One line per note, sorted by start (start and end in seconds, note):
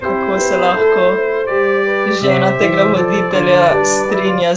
0.01 0.37 C4
0.01 1.47 E4
0.01 0.73 G4
0.01 1.46 C5
0.37 0.74 B3
0.73 1.50 A3
0.73 1.10 A4
1.15 1.85 C5
1.46 2.21 G3
1.46 2.95 G4
1.46 2.20 D5
1.85 2.22 B4
2.21 2.58 C3
2.21 3.70 C5
2.21 2.96 E5
2.59 2.96 E3
2.95 3.32 F3
2.95 3.32 A4
2.95 4.42 D5
3.32 3.69 D3
3.32 3.69 F4
3.70 4.42 G3
3.70 4.08 D4
3.70 4.42 B4
4.09 4.26 E4
4.26 4.42 F4